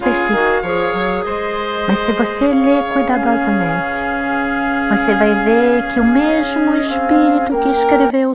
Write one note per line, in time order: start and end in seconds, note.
0.00 0.29 C#3
0.00 0.31 F4
0.00 0.62 G#4
0.00 1.23 F5
0.31 0.62 D#3
0.31 0.64 F#4
0.62 0.93 F3
0.62 3.14 G#4
0.62 1.24 C#5
0.93 1.24 F#3
1.23 2.46 G#3
1.23 2.50 C5
1.23 2.48 D#5
2.46 6.21 C#3
2.46 3.12 C#5
2.46 6.56 F5
3.12 8.10 C#4
3.12 7.49 G#4
6.24 6.86 C#4
6.58 6.88 D#5
6.88 7.50 C4
6.88 7.50 F5
7.50 8.10 A#3
7.50 8.10 A#4
7.50 8.10 G5